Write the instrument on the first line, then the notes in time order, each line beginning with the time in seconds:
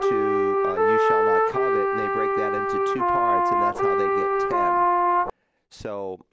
trombone
0.00 G4
0.75 A4
1.53 G4
2.98 F4
3.78 G4
4.51 F4